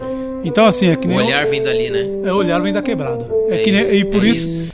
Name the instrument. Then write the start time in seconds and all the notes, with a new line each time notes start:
tuba
0.00 C4
0.46 B3
0.90 C4
1.15 B3
1.41 A3
1.87 G3
2.36 D4
2.83 C4
3.04 A#3
3.29 A3
3.76 G3
4.21 E3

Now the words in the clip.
Então assim é que nem O olhar vem dali, né? é o olhar vem da quebrada. É, É que nem- isso, e por é isso, isso.